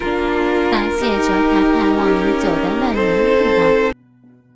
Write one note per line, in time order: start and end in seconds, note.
0.00 1.00 A#3
0.00 0.98 D4
0.00 0.97 F4
0.00 2.94 A#4
0.98 3.93 D#4
0.98 1.95 D#4
0.98 2.94 G4
1.95 2.94 C#4
2.94 3.93 C4
2.94 3.93 A4
2.94 3.92 C5